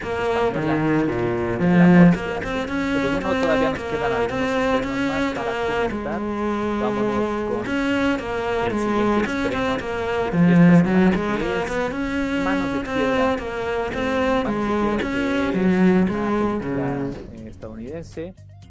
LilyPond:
\new Staff \with { instrumentName = "cello" } { \time 4/4 \tempo 4 = 112 ais4 dis4 ais,4 f4 | ais8 c'8 cis'4 c'4 ais4 | c'4 cis'4 ais4 gis4~ | gis2~ gis16 cis'4 ais8.~ |
ais16 gis4 cis'8 c'8 ais4 f8.~ | f16 fis8 gis8 ais8 b8 cis'4.~ cis'16 | c'4 ais4 c'4 gis4 | cis'4 fis4 gis4 cis4 | }